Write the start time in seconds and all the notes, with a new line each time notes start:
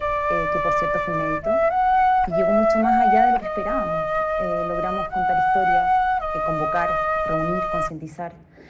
0.00 D5
1.42 E5
1.70 F#5
2.30 E5
2.82 F#5
3.41 D#5
5.09 F#5
6.20 D#5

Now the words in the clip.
eh, que por cierto fue inédito, y llegó mucho más allá de lo que esperábamos. Eh, logramos contar historias, eh, convocar, reunir, concientizar,